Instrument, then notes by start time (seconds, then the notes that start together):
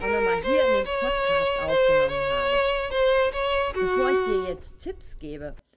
violin
0.00 A#4
0.43 C5
0.85 C#5
1.68 C5
2.08 C#5
2.90 C5
3.32 C#5
3.74 F#4